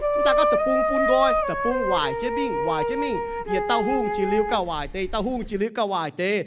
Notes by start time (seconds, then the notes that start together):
0.00 D5
0.57 D#5
1.42 C#5
1.70 C5
2.01 A#4
3.45 G#4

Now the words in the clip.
ตาก็ตะปุงปุนกอยตะปุงวายเจบิงวายเจมิงเยเต้าฮุงจิลิวกะไหวเตเต้าฮุงจิลิวกะไหวเต